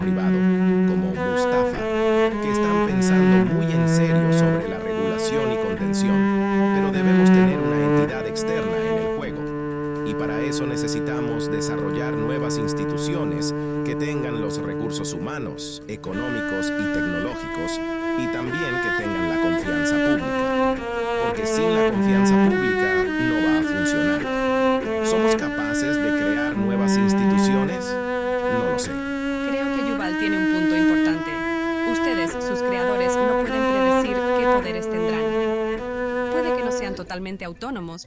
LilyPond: \new Staff \with { instrumentName = "cello" } { \time 4/4 \tempo 4 = 52 fis4 b8 a8 gis8 fis8 e4 | a4 g4 fis8 d8 a4 | d1~ | d2 d'4 e'4 |
f'8 e'8 d'8 c'8 ais8 a8 g8 fis'8 | dis'8 d'8 c'8 a8 d'4 g4 | b4 cis'4 dis'4 e'4 | b4 c'8 b8 a4 b4 | }